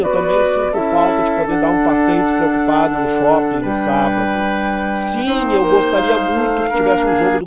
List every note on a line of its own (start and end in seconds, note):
0.00 0.74 B3
0.00 0.72 F#4
0.00 0.72 B4
0.00 0.73 D5
0.72 1.45 C#4
0.72 1.45 E4
0.72 3.61 A4
0.72 1.46 E5
1.45 2.90 D4
1.45 5.26 D4
1.45 3.61 F#5
2.90 3.62 D3
3.61 5.24 G3
3.61 5.24 B4
3.61 5.95 G5
5.24 5.61 C4
5.24 6.70 D#4
5.24 6.69 C5
5.61 5.94 A#3
5.94 6.30 G#3
5.94 7.39 F5
6.34 6.70 A3
6.69 7.41 A#3
6.69 7.41 D4
6.69 7.05 A#4
7.05 7.41 G#4